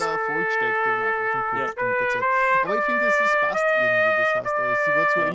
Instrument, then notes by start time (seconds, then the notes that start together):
trumpet
0.00 A4
1.76 B4
2.21 C5
2.66 D5
3.53 D#5
4.44 D5